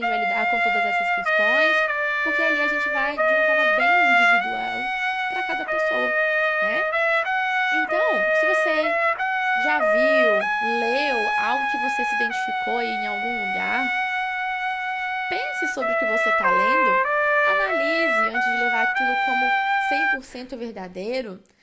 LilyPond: \new Staff \with { instrumentName = "trumpet" } { \time 4/4 \tempo 4 = 95 f''2 dis''4 d''4~ | d''4 dis''4 f''4 fis''4~ | fis''4 dis''2 e''8 fis''8~ | fis''8 dis''4. e''8 fis''4 dis''8~ |
dis''8 gis''2. fis''8~ | fis''1~ | fis''4 e''4 c''4 d''4 | e''4 fis''4 g''2 | }